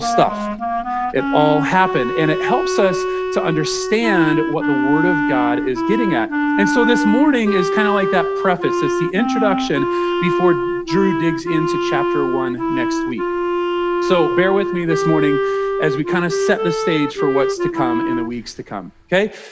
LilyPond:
\new Staff \with { instrumentName = "clarinet" } { \time 4/4 \tempo 4 = 105 ais8 gis8 ais8 b8 cis'4 fis'4~ | fis'2. e'4 | d'2 e'4 d'4~ | d'4 g'2 f'4 |
c'4 f'2 e'4 | f'2 e'4 f'4~ | f'2 g'2 | f'8 g'8 a'4 g'8. f'16 e'4 | }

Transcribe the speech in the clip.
stuff. It all happened. And it helps us to understand what the Word of God is getting at. And so this morning is kind of like that preface. It's the introduction before Drew digs into chapter one next week. So bear with me this morning as we kind of set the stage for what's to come in the weeks to come. Okay.